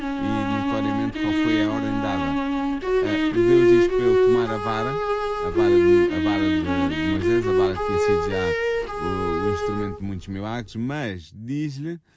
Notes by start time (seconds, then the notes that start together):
0.00 C#4
1.15 D#4
1.69 C#4
2.82 F#4
3.05 D#4
3.34 F4
3.89 F#4
4.46 G#4
5.55 F4
6.09 D#4
6.65 C#4
6.90 D#4
7.22 F4
7.42 F#4
7.75 G#4
8.30 A#4
8.86 G#4